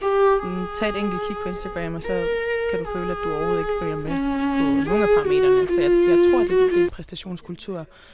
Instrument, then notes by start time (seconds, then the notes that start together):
viola
0.01 G4
0.39 G#4
2.03 A#4
2.84 G#4
4.07 C#4
4.86 G#4
5.24 F#4
5.68 F4
6.49 F#4
6.70 F4